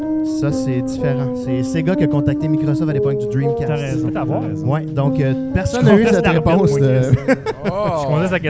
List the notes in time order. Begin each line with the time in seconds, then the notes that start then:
0.00 D#4
0.50 C4
0.98 B3
1.46 C4
1.93 D4
2.39 D#4
2.89 G#3
3.41 A#3
3.87 D#3
5.03 C4
5.50 C#4
6.01 A#3
6.49 G#3
6.98 C#3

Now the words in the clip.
Ça, c'est différent. C'est Sega qui a contacté Microsoft à l'époque du Dreamcast. T'as raison. T'as raison. Ouais, donc euh, personne n'a eu cette réponse. moi, de- Chris. Je Oh.